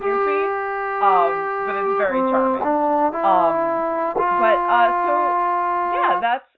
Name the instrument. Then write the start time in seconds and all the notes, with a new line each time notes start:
trombone
0.00 G4
2.07 C4
2.63 D4
3.12 E4
4.18 F4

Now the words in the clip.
goofy, um, but it's very charming. Um but uh so yeah, that's